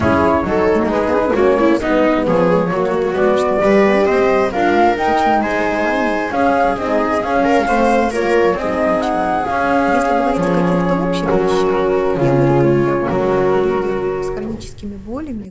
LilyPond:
<<
  \new Staff \with { instrumentName = "flute" } { \time 4/4 \tempo 4 = 133 cis''2 b'4 cis''4 | dis''4 cis''2 d''4~ | d''4 dis''4 f''4 g''4 | gis''2 f''4 dis''4 |
f''2 cis''4 dis''4 | fis''4 f''2 cis''4~ | cis''4 ais'2 gis'4 | cis''4 ais'2. | }
  \new Staff \with { instrumentName = "viola" } { \time 4/4 gis'4 a'4 gis'4 fis'8 e'8 | dis'4 gis'4 fis'2 | b'4 c''4 ais'2 | c''2 gis'2~ |
gis'8 ais'8 c''4 ais'4 gis'4~ | gis'1~ | gis'4 fis'2 f'4~ | f'4 fis'2. | }
  \new Staff \with { instrumentName = "horn" } { \time 4/4 e'4 dis'2 cis'4 | b2 ais4 b4 | g'2 f'4 dis'4~ | dis'2 cis'4 dis'4 |
cis'4 c'4 f'4 dis'4~ | dis'4 cis'2.~ | cis'1~ | cis'1 | }
  \new Staff \with { instrumentName = "double bass" } { \time 4/4 cis'4 fis4 gis4 ais4 | b4 f4 fis4 b4 | g4 c'4 d'4 dis'4 | gis2 cis'4 c'4 |
cis'4 a4 ais4 c'4~ | c'4 cis'2 f4~ | f4 fis2 cis4~ | cis4 fis2. | }
>>